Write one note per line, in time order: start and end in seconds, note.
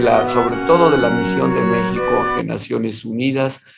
0.00 0.47 B3
0.00 0.48 B3
0.00 0.73 F#4
0.00 0.26 D#5
0.26 0.50 E5
0.47 0.97 A#3
0.47 1.44 C#4
0.47 1.43 F#5
0.73 0.97 G#4
0.98 1.97 F#3
0.98 1.94 A#4
1.43 2.41 F#4
1.43 1.91 C#5
1.95 2.41 B3
1.95 2.41 B4
1.95 2.41 D5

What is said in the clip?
la, sobre todo de la misión de México en Naciones Unidas,